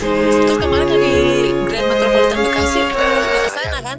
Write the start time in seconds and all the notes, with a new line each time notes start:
0.00 G#3 D#4 G#4 C5
0.60 C#3 F4 C#5
1.75 G#3 G#4 C5 D#5
2.33 C#4 C#5 F5
2.92 C4 A#4 F#5
3.25 A#3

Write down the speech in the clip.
Terus kemarin yang di Grand Metropolitan Bekasi, Nah, udah ke sana yang- kan?